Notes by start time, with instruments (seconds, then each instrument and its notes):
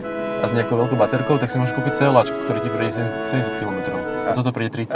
0.00 cello G#3, horn E4, clarinet B4 E5
0.72 cello A3, clarinet A4 C#5
1.46 cello B3, horn D#4, clarinet B4 F#5
1.84 clarinet A4
2.18 cello C#4, horn E4, clarinet G#4 E5
2.56 cello B3
2.92 cello A3, clarinet C#5 F#5
3.63 cello B3, horn D#4, clarinet B4
4.02 clarinet A4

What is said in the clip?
a s nejakou veľkou baterkou, tak si môžeš kúpiť CLAčko, ktoré ti prejde 70, 70 km. A toto prejde 30.